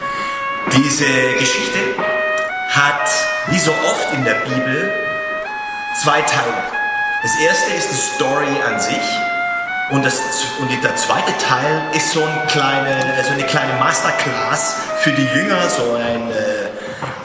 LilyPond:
\new Staff \with { instrumentName = "trumpet" } { \time 4/4 \tempo 4 = 121 cis''2 b'2 | dis''4 fis''4 dis''4 e''4 | fis''8 e''8 dis''2 gis''4~ | gis''4 fis''8 gis''4 a''4 gis''8~ |
gis''4. f''2 fis''8 | gis''8 a''2.~ a''8~ | a''8 fis''4. gis''4 e''4~ | e''2 dis''2 | }